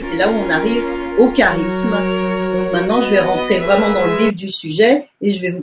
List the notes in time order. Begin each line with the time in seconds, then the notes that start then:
0.00 A#3 C#4 F4 A#4
1.44 F#3 F#4 A#4 C#5
2.89 B3 B4 D#5
3.60 A#3 G#4 E5
3.97 G#3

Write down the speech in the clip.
c'est là où on arrive au charisme. Donc maintenant, je vais rentrer vraiment dans le vif du sujet et je vais vous